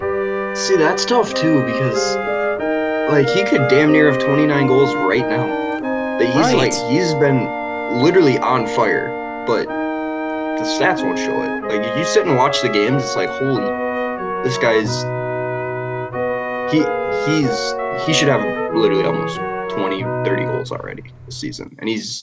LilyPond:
<<
  \new Staff \with { instrumentName = "trumpet" } { \time 4/4 \tempo 4 = 93 d''2 dis''4 f''4 | g''4 f''4 dis''4 f''4 | g''4 gis''4 f''2~ | f''2. g''4~ |
g''4 gis''4 dis''4 e''4 | fis''4 dis''4 cis''4 b'4~ | b'4 dis''4 f''4 fis''8 e''8 | dis''4 cis''2 b'4 | }
  \new Staff \with { instrumentName = "horn" } { \time 4/4 b'2 c''4. d''8 | dis''4 d''4 c''4 ais'4~ | ais'4 c''4 ais'2~ | ais'1~ |
ais'4 gis'4 c''4 cis''4~ | cis''4 b'4 ais'4 fis'4~ | fis'4 b'2 cis''4~ | cis''8 b'4. ais'4 fis'4 | }
  \new Staff \with { instrumentName = "trombone" } { \time 4/4 g'2. gis'4 | ais'4. gis'8 g'4 f'4 | dis'8 d'8 dis'4 d'2~ | d'2. dis'4~ |
dis'2 gis'2 | fis'2~ fis'8 e'8 dis'4~ | dis'4 fis'4 gis'4 fis'4~ | fis'8 gis'16 a'16 gis'4 fis'8 e'8 dis'4 | }
  \new Staff \with { instrumentName = "tuba" } { \time 4/4 g2 c'4 g8 gis8 | dis'4 ais4 c'4 d'4 | dis'4 c'4 ais2~ | ais2. dis'4~ |
dis'4 c'4 gis4 cis'4 | ais4 b4 fis4 b,4~ | b,4 b4 ais8 gis8 ais4 | b4 e4 fis4 b,4 | }
>>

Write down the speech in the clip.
see, that's tough too because like he could damn near have twenty nine goals right now. That he's Right. like he's been literally on fire, but the stats won't show it. Like you sit and watch the games, it's like holy, this guy's he he's he should have literally almost 20 30 goals already this season and he's